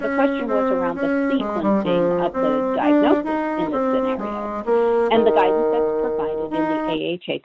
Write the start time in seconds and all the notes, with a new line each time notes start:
0.00 C#4
0.47 C4
0.95 C#4
1.38 G#3
1.62 G3
1.84 F3
2.33 C4
2.81 D4
3.24 D#4
3.71 C4
4.17 G#3
4.65 A#3
5.12 D#3
6.50 D#4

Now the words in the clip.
The question was around the sequencing of the diagnosis in this scenario. And the guidance that's provided in the AHA